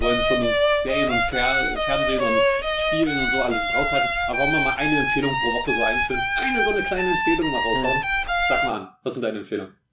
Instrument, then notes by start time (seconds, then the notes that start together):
violin
0.01 D#5
0.42 D5
0.88 D#5
1.09 F5
1.32 F#5
1.75 D#5
2.19 C#5
2.62 D#5
3.06 F#5
3.50 F5
4.33 G5
4.79 G#5
5.22 A#5
5.67 G#5
6.09 G5
6.96 A5
7.41 A#5
7.84 A5
8.02 G5
8.27 F5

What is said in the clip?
wollen von uns Serien und Fer Fernsehen und Spielen und so alles raushalten, aber wollen wir mal eine Empfehlung pro Woche so einführen? Eine so eine kleine Empfehlung mal raushauen? Mhm. Sag mal an, was sind deine Empfehlungen?